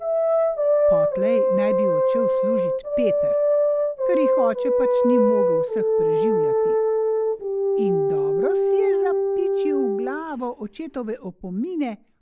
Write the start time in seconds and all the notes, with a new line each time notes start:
0.00 E5
0.57 D5
1.11 C5
2.83 D5
3.97 C5
4.54 B4
5.67 A4
7.39 G4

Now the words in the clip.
Potlej naj bi odšel služiti Peter, ker jih oče pač ni mogel vseh preživljati. In dobro si je zapičil v glavo očetove opomine,